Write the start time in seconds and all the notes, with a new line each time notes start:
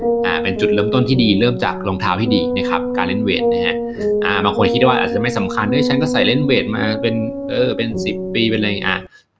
0.00 A#3
0.54 G#3
1.13 F#3
2.24 B3
3.38 A#3
3.98 G#3
4.53 A#3
5.67 B3
6.77 C#4
7.92 F#3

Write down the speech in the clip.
อ่าเป็นจุดเริ่มต้นที่ดีเริ่มจากรองเท้าที่ดีนะครับการเล่นเวทนะฮะอ่าบางคนคิดว่าอาจจะไม่สำคัญเฮ้ยฉันก็ใส่เล่นเวทมาเป็นเออเป็นสิบปีเป็นอะไรอะ